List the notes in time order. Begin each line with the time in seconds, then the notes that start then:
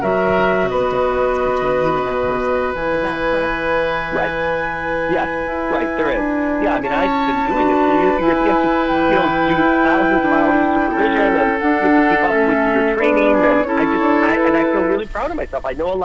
0.00 F#3 F#4 A#4 E5
0.68 B3 B4 D#5
2.05 B2
2.74 E3 E4 G#5
5.46 E4
6.14 D4
6.82 C#4 C#5 A5
7.49 D4 F#4 B4
8.18 E4 G#5
8.87 E3 G5
9.54 E4
10.22 D4
10.90 C#4 A4
11.59 D4 F#5
12.27 A3 C#4 E5
12.97 B3 D4 D5
13.32 G#4
13.62 C#4 E4 A4 C#5
14.00 D4
14.31 E4 B4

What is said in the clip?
know, I think that there's a difference between you and that person. Is that correct? Right. Yes. Right. There is. Yeah. I mean, I've been doing this. So you you have- to you know do thousands of hours of supervision, and you have to keep up with your trainings. And I just I and I feel really proud of myself. I know a